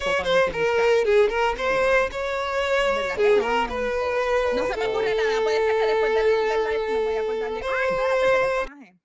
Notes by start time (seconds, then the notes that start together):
0.00 C#5
0.23 C5
0.52 A#4
1.04 G#4
1.29 A#4
1.57 C5
2.11 C#5
3.16 G#4
3.41 A#4
3.69 B4
4.74 A4
7.61 C5